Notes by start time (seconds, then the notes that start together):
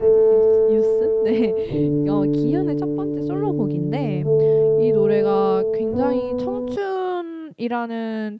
0.00 A3
1.70 D3
4.23 A3
5.92 B3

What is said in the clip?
되지? Youth, Youth? 네, 어, 기현의 첫 번째 솔로곡인데 이 노래가 굉장히 청춘이라는